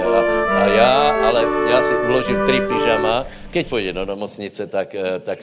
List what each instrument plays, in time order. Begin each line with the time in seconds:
0.00 bassoon A#3, clarinet F4, oboe D5, flute D5
0.25 bassoon A3
0.46 bassoon G3, clarinet A#4, flute E5
0.91 bassoon A3, clarinet A4, oboe C#5
1.14 clarinet G4
1.32 bassoon D3, clarinet F#4, oboe A4, flute D5
2.24 bassoon G3, clarinet G4, oboe B4
2.68 bassoon D3, oboe A4
2.90 clarinet F#4